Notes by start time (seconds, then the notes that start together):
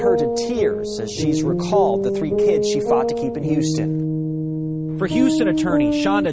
0.00 A#3
0.55 G#3
1.19 D#3
1.45 F3
1.70 G3
2.30 G#3
2.85 A#3
3.40 D#3
5.10 D#4
5.69 D4